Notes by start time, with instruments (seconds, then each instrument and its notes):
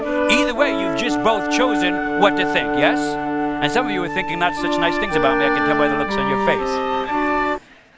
0.00 bassoon B3, clarinet D4, oboe B4, flute D5
0.53 bassoon C#4, clarinet E4, oboe A4, flute E5
1.03 clarinet D4, bassoon D4, flute F#5
2.04 bassoon D3
4.06 flute A5
4.55 bassoon D4, clarinet F4, oboe D5
5.07 bassoon A#3, clarinet D4, flute G5
5.57 bassoon A3
6.05 bassoon G3, clarinet G4, flute A#5
6.57 bassoon C4, oboe D#5, flute A5
7.07 bassoon D4, clarinet F#4, oboe D5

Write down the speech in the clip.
Either way, you've just both chosen what to think, yes? And some of you are thinking not such nice things about me. I can tell by the looks on your face.